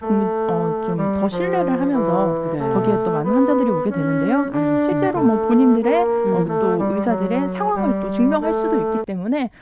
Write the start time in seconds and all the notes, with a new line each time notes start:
0.01 A3
0.96 G3
1.31 F3
1.91 E3
2.58 A3
3.23 B3
3.89 C#4
4.51 D4
5.14 A3
5.81 A#3
6.47 A3
6.77 G3
7.07 F#3
7.75 G3
8.40 A3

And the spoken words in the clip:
국민 어, 좀더 신뢰를 하면서 네. 거기에 또 많은 환자들이 오게 되는데요. 알겠습니다. 실제로 뭐 본인들의 어, 음. 어, 또 의사들의 상황을 또 증명할 수도 있기 때문에